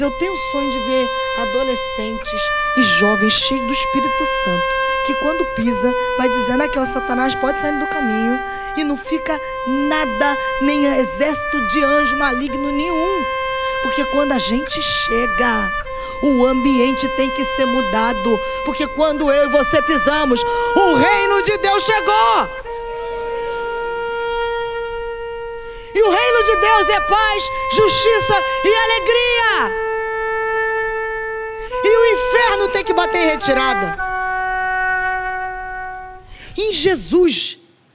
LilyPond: \new Staff \with { instrumentName = "oboe" } { \time 4/4 \tempo 4 = 53 c''2 d''4 c''4~ | c''4 b'4 g'2 | c''2 d''4 c''4~ | c''4 d''4 c''2~ |
c''4 d''4 ais'4 c''4 | ais'2. d''4 | c''2 a'2 | b'4 a'8 g'8 fis'2 | }